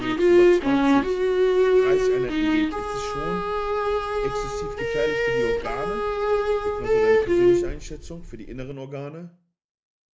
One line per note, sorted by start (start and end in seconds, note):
0.00 0.18 D#4
0.18 0.59 F4
0.62 1.03 C#4
1.03 2.28 F#4
2.29 2.70 D#4
2.71 4.78 G#4
4.78 5.61 A#4
5.64 6.84 G#4
6.84 7.26 A4
7.27 7.68 F4